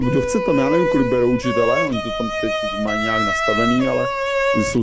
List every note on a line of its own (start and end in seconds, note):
0.01 1.42 B4
1.42 1.90 C#5
1.92 2.87 D#5
2.87 3.80 E5
3.80 4.75 C#5